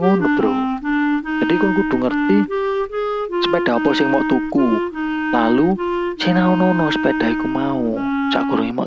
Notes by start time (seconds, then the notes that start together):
0.00 G4
0.20 D4
0.39 C4
0.81 D4
1.22 D#4
2.06 D4
2.47 G4
2.89 G#4
3.28 F4
3.70 D#4
4.54 F4
4.91 D#4
5.75 F4
6.16 D#4
7.91 C#4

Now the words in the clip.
ngono, Bro. Jadi kon kudu ngerti sepeda apa sing mau tuku. Lalu sinaonono sepeda iku mau, sakgurunge mau